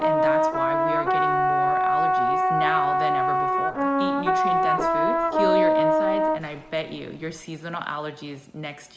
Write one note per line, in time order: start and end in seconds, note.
0.00 0.53 D#4
0.53 1.06 E4
1.06 3.74 F#4
3.75 4.25 C#4
4.25 4.79 F#4
4.80 5.33 E4
5.33 6.40 D#4